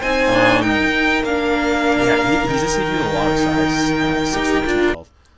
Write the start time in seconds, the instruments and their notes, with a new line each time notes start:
0.00 cello C4, viola D#4, violin C5 G#5
0.32 cello D4
0.61 cello D#4, violin A#4 G5
1.23 cello A#3, viola D4, violin F5
2.47 cello D#3, viola D#4, violin G5
4.32 cello D#4, viola G4
4.65 cello D4, viola F4